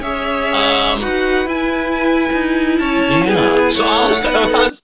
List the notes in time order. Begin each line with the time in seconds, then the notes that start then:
0.00 C#4 G#4 C#5 E5
0.98 D#4 F#4 B4 F#5
1.46 E4 G#5
2.32 D#4
2.78 C#4 C#5 A5
3.26 B3 G#4 G#5
3.74 A3 C#5 F#5
4.20 B3 D#4 B4
4.49 A4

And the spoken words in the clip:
Um, yeah. So I'll just I'll just